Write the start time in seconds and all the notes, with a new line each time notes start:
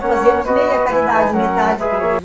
0.00 A#3 C#4 C#5 F#5
0.44 B3 F#4 B4 D#5
0.87 E3 E4 G#5
1.13 D#4
1.32 F#3 C#4 A#4 F#5
1.78 G#3 G#4 B4 E5
1.99 A#3 C#5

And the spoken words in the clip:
fazermos meia caridade, metade, como diz